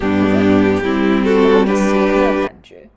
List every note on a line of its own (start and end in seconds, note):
0.00 0.82 G2
0.00 0.83 B3
0.00 0.83 D4
0.00 1.24 G4
0.82 2.47 G3
0.82 1.67 C4
0.82 1.24 E4
1.24 1.66 F#4
1.24 1.66 A4
1.66 2.47 D4
1.66 2.47 G4
1.66 2.47 B4